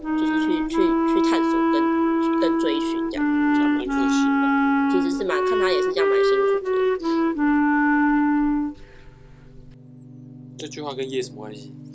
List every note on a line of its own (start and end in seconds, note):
0.00 0.69 D#4
0.69 3.13 E4
3.13 3.82 D4
3.83 5.23 C#4
5.26 5.93 F#4
5.93 6.61 G4
6.61 6.96 F#4
7.00 7.34 E4
7.34 8.73 D4